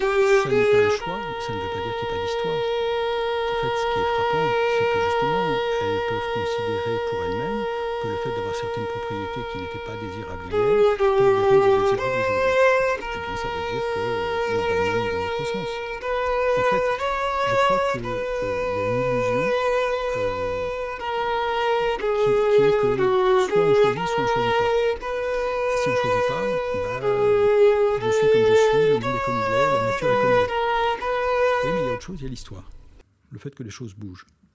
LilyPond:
\new Staff \with { instrumentName = "violin" } { \time 4/4 \tempo 4 = 60 g'8 gis'8 ais'2.~ | ais'1~ | ais'2~ ais'8 gis'8 g'4 | c''4 ais'2. |
b'4 cis''4 b'2~ | b'4 ais'4 gis'4 fis'8 gis'8 | ais'4 b'2 gis'4 | a'4 cis''4 b'8 ais'8 b'4 | }